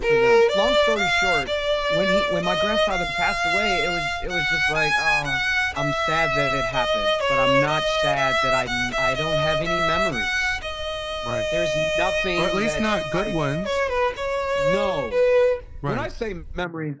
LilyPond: \new Staff \with { instrumentName = "violin" } { \time 4/4 \tempo 4 = 123 ais'4 d''4 f''4 d''4~ | d''4 dis''4 f''2~ | f''8. fis''4 gis''4 fis''4 e''16~ | e''4.~ e''16 dis''4 cis''4 dis''16~ |
dis''8. e''4 fis''8 e''8 dis''4 e''16~ | e''8. fis''4 dis''2~ dis''16~ | dis''1 | cis''8 b'8 cis''2 b'4 | }